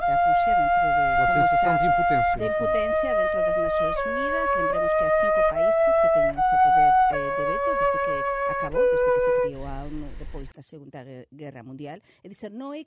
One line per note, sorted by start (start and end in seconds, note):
0.00 2.37 F5
2.38 3.95 D#5
3.95 4.72 C#5
4.72 5.51 D#5
5.53 6.32 E5
6.35 7.12 F#5
7.12 8.69 C#5
8.73 9.52 B4